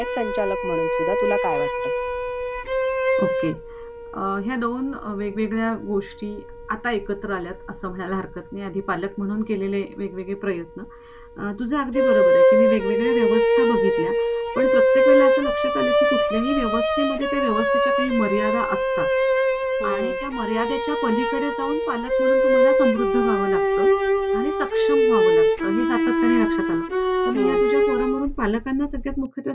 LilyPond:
\new Staff \with { instrumentName = "violin" } { \time 4/4 \tempo 4 = 68 b'2. c''4 | ais'1~ | ais'1~ | ais'4. c''4 ais'4.~ |
ais'8 c''4 d''4 dis''4 cis''8~ | cis''8 c''2~ c''8 ais'4~ | ais'4 c''4 g'2 | a'4 e'4. fis'8 gis'4 | }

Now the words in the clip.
एक संचालक म्हणून सुद्धा तुला काय वाटतं? ओके. ह्या दोन वेगवेगळ्या गोष्टी आता एकत्र आल्यात असं म्हणायला हरकत नाही. आधी पालक म्हणून केलेले वेगवेगळे प्रयत्न. तुझं अगदी बरोबर आहे की मी वेगवेगळ्या व्यवस्था बघितल्या पण प्रत्येक वेळेला असं लक्षात आलं की कुठल्याही व्यवस्थेमध्ये त्या व्यवस्थेच्या काही मर्यादा असतात. आणि त्या मर्यादेच्या पलीकडे जाऊन पालक म्हणून तुम्हाला समृद्ध व्हावं लागतं आणि सक्षम व्हावं लागतं हे सातत्याने लक्षात आलं. तर मी या तुझ्या फोरमवरून पालकांना सगळ्यात मुख्यत्वे